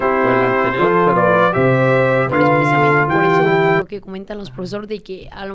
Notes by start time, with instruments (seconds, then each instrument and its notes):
0.00 tuba C4, trombone E4, horn G4, trumpet C5
0.75 tuba F3, trombone F4, horn A4
1.15 horn B4, trumpet D5
1.52 tuba C3, trombone G4, horn C5, trumpet E5
2.27 tuba D3, trombone F4, horn B4, trumpet F5
2.73 horn A4
3.07 tuba E3, horn G4, trumpet G5
3.44 trombone E4